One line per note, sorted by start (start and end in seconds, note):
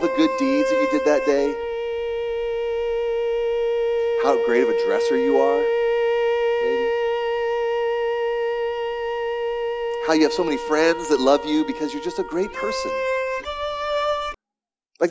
0.00 1.34 C5
1.35 12.53 A#4
12.53 13.42 C5
13.44 14.34 D5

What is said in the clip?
the good deeds that you did that day, how great of a dresser you are, maybe. How you have so many friends that love you because you're just a great person. Like,